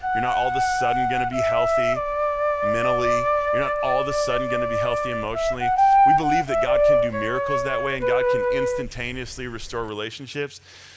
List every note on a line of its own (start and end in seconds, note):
0.00 1.31 F#5
1.31 1.95 E5
1.95 5.28 D5
5.33 5.55 E5
5.58 5.76 F#5
5.76 6.20 G5
6.21 6.43 F#5
6.47 6.66 E5
6.66 7.10 D5
7.11 7.99 C#5
7.99 8.88 B4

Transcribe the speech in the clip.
You're not all of a sudden gonna be healthy mentally. You're not all of a sudden gonna be healthy emotionally. We believe that God can do miracles that way and God can instantaneously restore relationships,